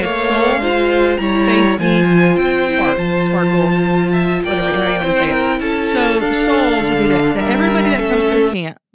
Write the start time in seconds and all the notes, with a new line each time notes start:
0.00 A3 A#3 C#5 F5
0.58 G#3 F4 C5
1.16 G3 E4 C#5 A#5
1.78 F3 F4 C5 G#5
2.36 C4 G5
2.68 E4
2.95 F3 F4 A5
4.12 E5
4.43 A#3 D5 G5
5.02 C4 E4 C5
5.28 A#4
5.59 C#4 A4 A5
6.19 D4 F5
6.80 D3
7.34 G3 A#4 E5
7.96 A3 C#4 A4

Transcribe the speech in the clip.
had souls, safety, spark, sparkle, whatever oh, how you want to say it. Say. So souls would be that that everybody that comes through camp,